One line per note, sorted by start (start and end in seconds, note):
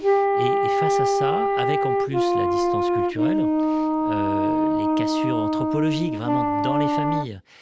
0.00 2.07 G4
2.08 3.11 F4
3.11 6.21 D#4
6.21 7.24 D4